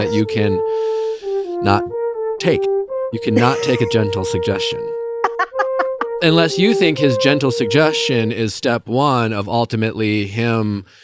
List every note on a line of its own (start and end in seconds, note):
0.00 0.22 A#4
0.22 1.18 A4
1.21 1.43 G4
1.43 1.90 F4
1.90 2.14 A#4
2.14 2.38 A4
2.39 2.87 G4
2.88 3.12 C5
3.12 5.51 A#4
5.51 5.99 C5
5.99 6.23 A#4
6.25 6.48 G#4
6.48 6.94 G4
6.94 7.42 C5
7.42 8.38 A#4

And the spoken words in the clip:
that you can not take. You cannot take a gentle suggestion. Unless you think his gentle suggestion is step one of ultimately him